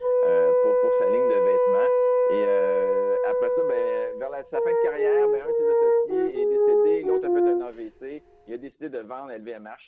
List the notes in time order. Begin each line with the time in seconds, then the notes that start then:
0.00 B4
4.52 A#4
4.95 G#4
5.44 A#4
6.09 F#4
6.34 G#4
7.02 F#4
7.23 F4